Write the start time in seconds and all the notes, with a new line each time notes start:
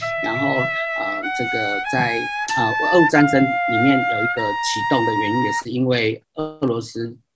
0.01 E5
1.22 F#5
1.84 G#5
2.48 A5
3.13 F5
4.36 A#5